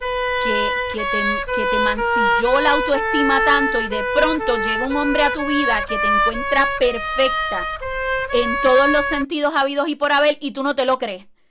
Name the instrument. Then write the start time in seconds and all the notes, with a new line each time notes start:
oboe
0.00 B4
0.97 C#5
1.47 B4
1.96 A#4
2.43 B4
2.93 A4
3.90 B4
4.38 A4
4.89 B4
5.37 C#5
5.88 D5
6.32 C#5
6.81 D#5
7.80 C5
8.28 C#5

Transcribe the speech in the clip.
que, que, te, que te mancilló la autoestima tanto y de pronto llega un hombre a tu vida que te encuentra perfecta en todos los sentidos habidos y por haber y tú no te lo crees.